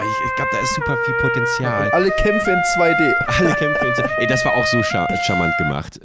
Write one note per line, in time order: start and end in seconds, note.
0.00 0.80 C5
0.80 1.62 A#4
1.63 2.04 D5
2.07 2.44 D#5
2.44 3.25 F5
3.25 4.08 D5
4.08 4.89 D#5
4.89 5.71 F5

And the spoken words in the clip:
Ich, ich glaube, da ist super viel Potenzial. Und alle Kämpfe in 2D. Alle Kämpfe in Ey, das war auch so char charmant gemacht.